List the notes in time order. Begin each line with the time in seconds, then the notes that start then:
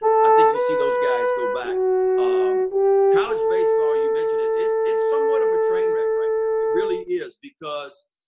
0.01 A4
0.54 B4
1.64 F#4
2.70 G4
3.27 A4